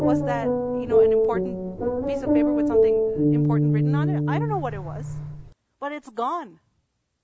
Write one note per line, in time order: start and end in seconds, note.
0.00 0.20 D4
0.20 0.42 C#4
0.42 0.87 B3
0.90 1.32 A3
1.32 1.78 F#3
1.80 2.01 B3
2.01 2.24 C#4
2.26 2.70 D4
2.70 3.15 A3
3.15 4.51 D3